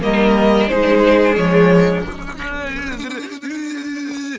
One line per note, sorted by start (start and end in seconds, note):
0.00 0.69 G3
0.00 0.67 A#3
0.00 0.69 A#4
0.00 0.68 D#5
0.68 1.36 G#3
0.68 1.34 D#4
0.68 2.04 G#4
0.68 1.35 C5
1.34 2.04 F3
1.34 2.01 G#3
1.34 2.04 C#5